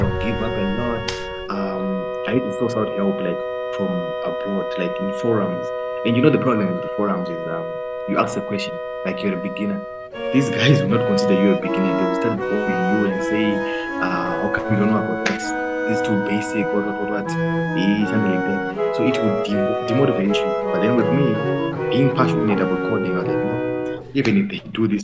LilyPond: <<
  \new Staff \with { instrumentName = "clarinet" } { \time 4/4 \tempo 4 = 80 cis''2 dis''2~ | dis''1~ | dis''1~ | dis''4. cis''4 dis''4 e''8~ |
e''8 fis''4 gis''2 fis''8~ | fis''2. gis''4 | fis''4 e''4 dis''4 e''8 dis''8 | cis''4 b'8 gis'8 ais'4 b'4 | }
  \new Staff \with { instrumentName = "horn" } { \time 4/4 ais'2 b'2~ | b'1~ | b'1~ | b'4. cis''4 b'4 ais'8~ |
ais'8 b'2 cis''4.~ | cis''8 b'2.~ b'8 | ais'4 b'8 cis''8 dis''8 cis''8 b'4~ | b'8 ais'8 b'4 fis'2 | }
  \new Staff \with { instrumentName = "saxophone" } { \time 4/4 fis'1~ | fis'1~ | fis'1~ | fis'2.~ fis'8 e'8~ |
e'8 fis'4 e'2~ e'8~ | e'8 dis'2~ dis'8 e'8 dis'8 | cis'4 gis'4 fis'4 gis'4~ | gis'8 fis'16 e'16 fis'8 e'16 dis'16 cis'4 dis'4 | }
  \new Staff \with { instrumentName = "double bass" } { \time 4/4 fis2 b2~ | b1~ | b1~ | b4. ais4 b4 cis'8~ |
cis'8 dis'4 e'8 dis'8 cis'8 b8 a8~ | a8 b2~ b8 e4 | fis4 gis8 ais8 b8 ais8 gis8 fis8 | e8 cis8 dis8 e8 fis4 b,4 | }
>>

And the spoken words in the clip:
would give up a lot. Um, I had to source out help like from abroad, like in forums. And you know the problem with the forums is um you ask a question like you're a beginner. These guys will not consider you a beginner. They will start bombing you and say, uh, how come you don't know about this? This too basic, what, what, what, what, eh, something like that. So it would dem demotivate you. But then with me, being passionate about coding, I was like, no, even if they do this